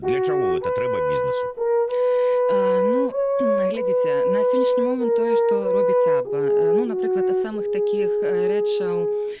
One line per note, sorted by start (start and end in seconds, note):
0.02 0.61 F#4
0.61 1.55 B4
1.57 1.88 A#4
1.88 3.11 B4
3.11 3.74 C#5
3.74 4.99 B4
4.99 5.61 A#4
5.61 6.24 B4
6.25 6.85 G#4
6.85 7.48 F#4
7.51 9.38 G#4